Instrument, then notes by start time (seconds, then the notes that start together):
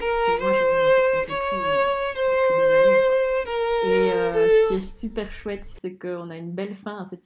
violin
0.00 A#4
0.39 C5
1.28 C#5
2.15 C5
3.45 A#4
4.32 A4